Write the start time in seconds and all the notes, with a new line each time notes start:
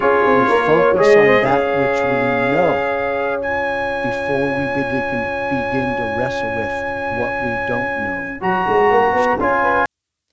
0.00 C#4 F4 G#4 C#5
0.25 C4
0.48 A#3 A#4
0.73 C#5
0.97 G#3 G#4 D#5
1.25 C5
1.45 C#4 C#5 F5
3.41 F4 G#5
8.40 F#3 F#4 A#5
8.68 G#3
8.90 A#3
9.12 B3
9.39 C#4 F4 G#5
9.62 B4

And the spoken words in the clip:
We focus on that which we know before we begin to wrestle with what we don't know or understand.